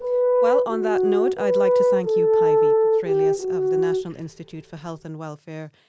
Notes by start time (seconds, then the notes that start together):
0.00 B4
0.69 F#4
1.37 B4
2.03 A4
3.04 G4
3.38 F#4